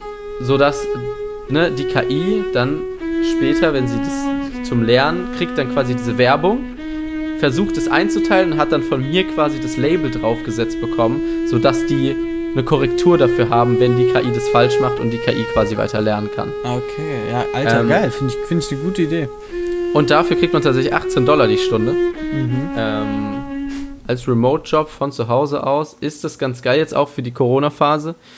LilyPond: \new Staff \with { instrumentName = "viola" } { \time 4/4 \tempo 4 = 80 gis'2 fis'2 | e'4 cis'4 b2~ | b4 dis'4 e'2 | dis'2 e'2~ |
e'4 f'4 fis'4 gis'4 | ais'4 gis'2.~ | gis'2 f'2 | fis'4 f'8 dis'8 cis'2 | }